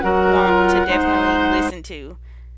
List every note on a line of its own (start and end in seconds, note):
0.00 0.87 F#3
0.00 0.44 F#4
0.00 0.87 A#4
0.00 1.69 F#5
0.45 0.87 F4
0.87 1.70 G#3
0.87 1.70 D#4
0.87 1.70 C5